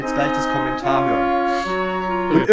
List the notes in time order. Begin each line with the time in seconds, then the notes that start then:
0.00 C4 D#4 D#5 G#5
0.80 C#4 F4 C#5 F5
1.63 F#3 F#4 A#5
2.06 F4